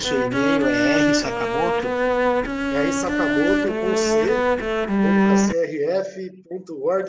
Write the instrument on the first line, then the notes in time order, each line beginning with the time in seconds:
cello
0.03 B3
0.31 C#4
0.61 D4
1.22 A#3
1.82 B3
2.45 C#4
3.07 D4
3.67 A3
4.27 B3
4.60 A3
4.88 G3